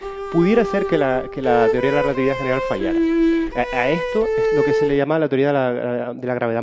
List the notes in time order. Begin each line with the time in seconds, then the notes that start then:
0.01 G4
1.43 A4
1.77 B4
2.13 C5
2.79 E4
3.51 B4
4.21 A4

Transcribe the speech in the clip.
pudiera ser que la, teoría de la relatividad general fallara. A, esto es lo que se le llama la teoría de la, de la gravedad